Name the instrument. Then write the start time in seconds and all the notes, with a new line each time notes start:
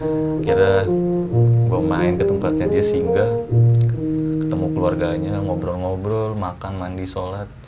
tuba
0.00 D#3
0.46 A#3
0.85 F3
1.31 A#2
1.73 D#3
1.97 F3
2.17 G3
2.40 D#3
2.64 G#3
3.04 A#3
3.50 A#2
3.93 D#3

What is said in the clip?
kira gue main ke tempatnya dia singgah ketemu keluarganya ngobrol-ngobrol makan mandi sholat